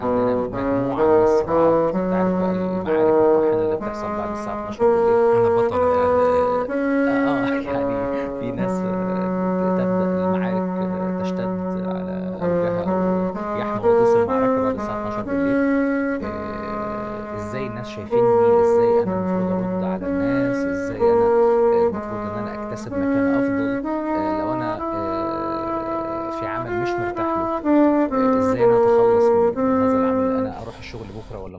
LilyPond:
\new Staff \with { instrumentName = "bassoon" } { \time 4/4 \tempo 4 = 63 b,8 cis8 dis8 e8 fis4 dis4 | gis4 ais4 b4 cis'4 | cis4 fis2.~ | fis4 f8 fis8 gis8 ais8 c'8 gis8 |
cis'4 gis2 ais4 | fis4 cis'4 ais4 gis4 | cis'4 dis'4 e'2 | f'8 e'8 d'8 c'8 ais4 c'4 | }